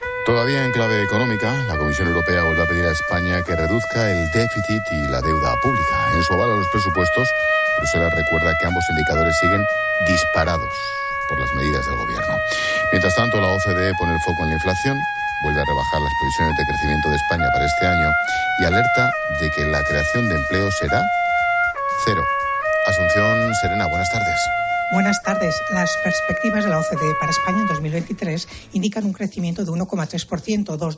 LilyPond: \new Staff \with { instrumentName = "trumpet" } { \time 4/4 \tempo 4 = 69 b'2 d''2 | e''2 cis''2 | dis''4 e''4 fis''8 e''8 dis''4 | cis''2 dis''2 |
gis''2 ais''4 gis''4 | f''4 fis''8 f''8 dis''2 | f''4 cis''4 dis''4 f''4~ | f''4 dis''2 cis''4 | }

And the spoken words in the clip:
Todavía en clave económica, la Comisión Europea vuelve a pedir a España que reduzca el déficit y la deuda pública. En su aval a los presupuestos, Bruselas recuerda que ambos indicadores siguen disparados por las medidas del gobierno. Mientras tanto, la OCDE pone el foco en la inflación, vuelve a rebajar las previsiones de crecimiento de España para este año y alerta de que la creación de empleo será cero. Asunción Serena, buenas tardes. Buenas tardes. Las perspectivas de la OCDE para España en 2023 indican un crecimiento de 1,3%, dos